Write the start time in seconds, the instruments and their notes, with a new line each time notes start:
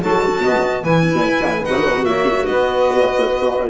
0.00 double bass F#3, clarinet F#4, saxophone A4, violin A5
0.42 double bass B3, saxophone D#5
0.82 double bass E3, clarinet E4, saxophone B4, violin G#5
1.22 double bass E4
1.64 double bass D#4, clarinet F#4, violin F#5
2.04 double bass A#3, saxophone C#5, violin E5
2.45 double bass B3, saxophone B4, violin D#5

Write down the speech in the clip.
miljoner kronor. Sen kan ju Dalot nu, klubben, ha lärt sig spa-